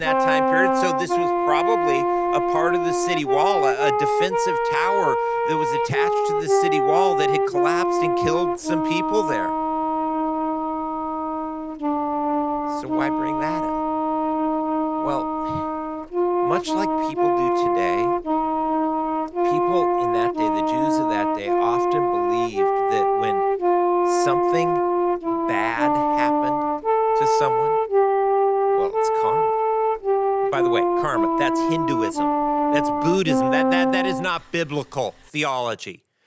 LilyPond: \new Staff \with { instrumentName = "saxophone" } { \time 4/4 \tempo 4 = 56 c'4 f'2 g'8 gis'8 | ais'4. gis'8 g'4 f'4 | dis'2. d'4 | dis'2. f'8 dis'8 |
f'4 dis'4 f'4 dis'4 | f'4 g'4 f'4. e'8 | d'4 a'4 g'4 a'4 | g'8 f'8 e'4 d'4 c'4 | }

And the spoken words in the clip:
that time period. So this was probably a part of the city wall, a, a defensive tower that was attached to the city wall that had collapsed and killed some people there. So why bring that up? Well, much like people do today, people in that day, the Jews of that day, often believed that when something bad happened to someone, well, it's karma. By the way, karma, that's Hinduism. That's Buddhism. That, that, that is not biblical theology.